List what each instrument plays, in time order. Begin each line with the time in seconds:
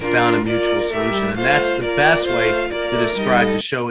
0.00 cello A#2, viola D4, violin F4 A#4
0.45 cello A#3, viola F4, violin A#4 D5
0.89 cello A3, viola G4, violin E5
1.11 cello G3
1.35 cello A3, viola F4, violin C5 F5
1.81 cello A#3, violin A#4 D5
2.23 cello A3, violin C5 F5
2.70 cello A#3, violin A#4 D5
2.92 cello A3
3.15 cello G3, viola D#4, violin D#5
3.39 violin A4